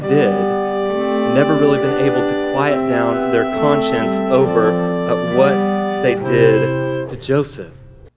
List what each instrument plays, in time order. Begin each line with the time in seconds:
0.00 double bass G3, clarinet B3 D5, horn G4
0.89 double bass A3, clarinet C4
1.79 double bass B3, clarinet D4
2.65 double bass C4, clarinet C4 E5
3.09 double bass B3
3.52 double bass A3, horn A4
3.98 double bass G3
4.43 double bass F3, clarinet D5
5.30 double bass G3, clarinet B3, horn G4
6.20 double bass C3, clarinet E4 C5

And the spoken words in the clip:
did, never really been able to quiet down their conscience over uh, what they did to Joseph.